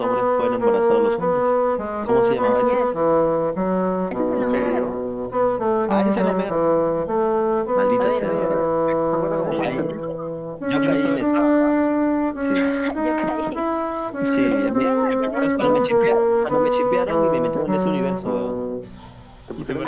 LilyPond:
\new Staff \with { instrumentName = "bassoon" } { \time 4/4 \tempo 4 = 102 b4 ais4 b4 gis8 ais8 | b4 e4 fis4 b,4~ | b,4 b8 a8 g8 fis8 e4 | a4 b4 e2~ |
e2 cis'4 d'4~ | d'4 cis'4 dis'4 e'4 | cis'4 c'4 cis'8 b8 ais4 | b4 e4 fis4 b,4 | }